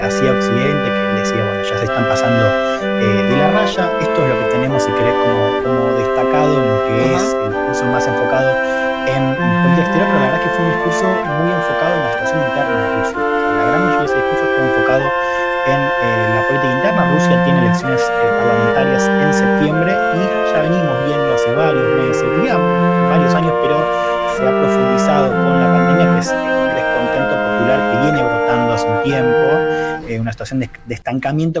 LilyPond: <<
  \new Staff \with { instrumentName = "clarinet" } { \time 4/4 \tempo 4 = 64 d''2 e''4 d''4 | c''4 d''4 e''2 | g''2 a''2 | g''2 f''4 g''4 |
a''2. f''4 | g''4 f''8 dis''8 d''4 c''4~ | c''4 d''4 e''4 f''4 | g''4 f''2 g''4 | }
  \new Staff \with { instrumentName = "clarinet" } { \time 4/4 b'2 c''4 b'4 | a'4 g'2.~ | g'4 c''2~ c''8 d''16 e''16 | d''4 c''8 ais'8 a'4 c''4~ |
c''2. d''4~ | d''4 c''4. ais'4. | a'4 ais'2 a'4 | c''2 ais'2 | }
  \new Staff \with { instrumentName = "trombone" } { \time 4/4 g'2.~ g'8 fis'16 f'16 | e'4 d'4 c'2 | d'4 e'4 f'2~ | f'4 e'4 f'4 g'4 |
f'2. ais'4~ | ais'4 f'2 g'4 | f'2 g'4 c'4 | dis'2 d'4 ais4 | }
  \new Staff \with { instrumentName = "cello" } { \time 4/4 g2 c'4 g4 | a4 b4 c'2 | b4 c'4 f8 g8 a4 | ais4 c'4 d'4 e'4 |
f'2 f4 ais8 gis8 | g4 a4 ais4 dis4 | f4 ais4 g4 f4 | c'8 ais8 gis4 ais4 dis4 | }
>>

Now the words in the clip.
hacía Occidente, que él decía, bueno, ya se están pasando de la raya. Esto es lo que tenemos, si querés, como, como destacado en lo que Ajá. es el discurso más enfocado en política exterior, pero la verdad es que fue un discurso muy enfocado en la situación interna de Rusia. O sea, la gran mayoría de ese discurso estuvo enfocado en eh, la política interna. Rusia tiene elecciones eh, parlamentarias en septiembre y ya venimos viendo hace varios meses, diría varios años, pero se ha profundizado con la pandemia, que es eh, un descontento popular que viene brotando hace un tiempo, eh, una situación de, estancamiento